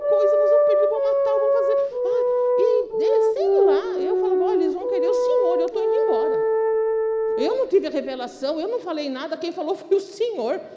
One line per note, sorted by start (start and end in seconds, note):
0.00 0.94 D5
0.94 1.89 C#5
1.91 2.86 B4
2.89 3.35 A4
3.35 3.80 G4
3.80 4.75 F#4
4.81 5.72 B4
5.72 7.63 A4